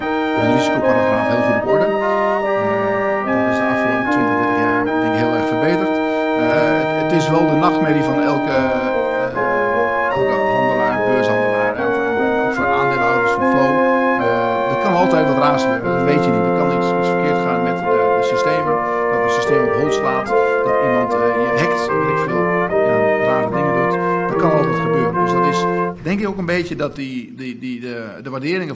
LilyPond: <<
  \new Staff \with { instrumentName = "trumpet" } { \time 4/4 \tempo 4 = 74 g''4 gis''4 ais''2 | gis''2 g''2~ | g''2.~ g''8 gis''8~ | gis''8 ais''4 gis''4 fis''4 f''8~ |
f''8 gis''4 g''2 f''8~ | f''2. d''4~ | d''8 dis''8 f''8 dis''8 d''4 c''8 d''8 | dis''4 d''8 c''8 cis''4 c''4 | }
  \new Staff \with { instrumentName = "horn" } { \time 4/4 ais'4 c''8 d''8 dis''4 d''4 | dis''4 ais'2.~ | ais'2~ ais'8 c''4 cis''8~ | cis''4. c''4 ais'4 gis'8 |
ais'8 c''4 cis''4 c''4 a'8~ | a'2 c''4 ais'4~ | ais'4 c''4 ais'4. a'8 | ais'2. a'4 | }
  \new Staff \with { instrumentName = "trombone" } { \time 4/4 dis'2~ dis'8 f'8 g'4~ | g'4 f'4 dis'2~ | dis'2.~ dis'8 f'8~ | f'8 dis'2 cis'8 dis'8 f'8~ |
f'2~ f'8 e'4 c'8~ | c'2 f'2 | g'4 f'2 g'8 f'8 | dis'4 f'4 g'8 ais8 f'4 | }
  \new Staff \with { instrumentName = "tuba" } { \time 4/4 dis'8 d'8 c'4 g2 | c'4 d'4 dis'2 | dis4 dis'4 d'8 c'8 ais8 gis8 | ais8 g4 gis4 ais8 c'8 cis'8~ |
cis'8 c'4 ais4 c'4 f8~ | f2 a4 ais4 | a8 g8 a4 ais4 dis8 f8 | g4 f4 e4 f4 | }
>>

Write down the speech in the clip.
hun risicoparagraaf heel goed op orde. Dat is de afgelopen 20, 30 jaar denk ik heel erg verbeterd. Het, het, is wel de nachtmerrie van elke, elke handelaar, beurshandelaar of, en, en, ook voor aandeelhouders van Flow. Er kan altijd wat raars gebeuren, dat weet je niet. Er kan iets, iets verkeerd gaan met de, de systemen, dat een systeem op hol slaat, dat iemand je hackt, weet ik veel, ja, rare dingen doet. Dat kan altijd gebeuren. Dus dat is denk ik ook een beetje dat die, die, die, de, de waarderingen